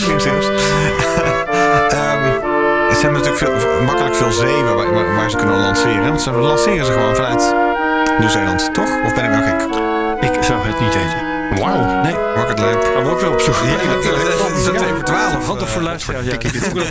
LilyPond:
<<
  \new Staff \with { instrumentName = "flute" } { \time 4/4 \tempo 4 = 124 d''2 e''4 f''4 | e''4 d''2 e''4 | f''8 e''8 d''4 c''4 ais'4~ | ais'4 d''4 dis''4 f''4 |
g''2 gis''4 e''4 | fis''2 gis''2 | fis''4 e''2 dis''4 | e''8 dis''8 cis''2 b'4 | }
  \new Staff \with { instrumentName = "oboe" } { \time 4/4 b'2~ b'8 cis''8 d''4 | cis''4 a'4. b'8 c''4~ | c''4 ais'4 a'4 f'4~ | f'4 ais'4 c''4 ais'4~ |
ais'2 gis'2 | cis''4 b'2. | ais'4 b'4 cis''4 b'4~ | b'2~ b'8 ais'8 fis'4 | }
  \new Staff \with { instrumentName = "clarinet" } { \time 4/4 g'2. a'4~ | a'8 g'8 f'2 g'4 | f'2~ f'8 dis'8 d'4~ | d'4 f'4 g'4 f'4 |
dis'2. cis'8 e'8~ | e'4 dis'4 e'4 dis'4 | cis'4 gis'4 fis'2 | e'8 fis'8 gis'4 fis'8. e'16 dis'4 | }
  \new Staff \with { instrumentName = "bassoon" } { \time 4/4 g2 e4 d4 | a,4 d4 d'4 c'8 ais8 | a4 ais4 f4 ais,4~ | ais,4 ais4 c'4 d'4 |
dis'2 c'4 cis'4 | a4 b4 e2 | fis4 gis4 ais4 b8 ais8 | gis8 fis8 e4 fis4 b,4 | }
>>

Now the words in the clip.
Nieuw-Zeeuws. Ze hebben natuurlijk veel, makkelijk veel zeeën waar, waar, waar ze kunnen lanceren. Want ze lanceren ze gewoon vanuit Nieuw-Zeeland, toch? Of ben ik nou gek? Ik zou het niet weten. Wauw. Nee, Rocket Lab. gaan we ook weer opzoeken. Ja, dat is ja. twee voor twaalf. Handig voor eh, luisteraars. Ja.